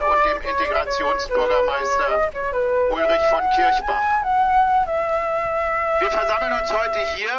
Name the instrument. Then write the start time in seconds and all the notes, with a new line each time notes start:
flute
0.00 D5
0.44 C#5
0.65 D5
0.73 E5
0.85 C#5
1.29 B4
1.70 C#5
2.09 D#5
2.33 C#5
2.52 B4
2.97 E5
3.37 F#5
3.80 G#5
4.23 F#5
4.86 E5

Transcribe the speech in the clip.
und dem Integrationsbürgermeister Ulrich von Kirchbach. Wir versammeln uns heute hier,